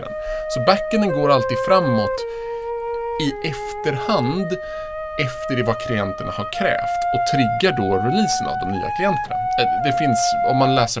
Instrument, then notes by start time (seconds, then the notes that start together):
flute
0.00 D#5
1.08 C5
2.17 A#4
3.26 G#4
4.36 D#5
6.53 F5
7.64 F#5
8.72 G#5
9.28 F#5
9.80 F5